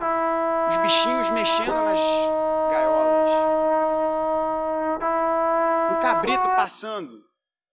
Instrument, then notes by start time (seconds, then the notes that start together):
trombone
0.00 E4
1.69 D#4
5.00 E4
6.26 F#4